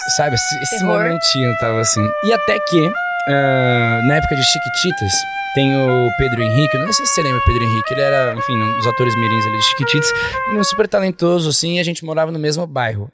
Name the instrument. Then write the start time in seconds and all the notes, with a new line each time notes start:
trumpet
0.00 F#5
0.99 E5
1.95 D5
2.94 F5
4.89 G5
5.87 F5
6.38 D#5
6.85 C#5
7.84 D#5
8.37 C#5
8.82 C5
9.81 A#4
10.32 C5
10.56 C#5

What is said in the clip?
Sabe, esse, esse momentinho tava assim. E até que, ah, na época de Chiquititas, tem o Pedro Henrique, não sei se você lembra o Pedro Henrique, ele era, enfim, um dos atores mirins ali de Chiquititas, menino super talentoso, assim, e a gente morava no mesmo bairro.